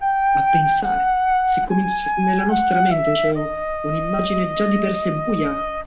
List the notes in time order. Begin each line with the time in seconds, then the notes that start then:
0.00 G5
0.82 F#5
1.69 G#5
2.50 F#5
2.91 E5
3.34 D#5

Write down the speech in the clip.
a pensare. Se cominci- nella nostra mente c'è un- un'immagine già di per sé buia,